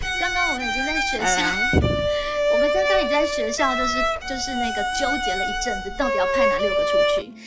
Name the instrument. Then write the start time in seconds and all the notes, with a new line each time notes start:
violin
0.01 F#5
0.59 G5
1.20 F#5
1.81 D5
3.57 E5
4.21 F#5
6.00 C#5
6.59 D5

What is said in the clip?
刚刚我们已经在学校。我们在刚已在学校，就是就是那个纠结了一阵子，到底要派哪六个出去。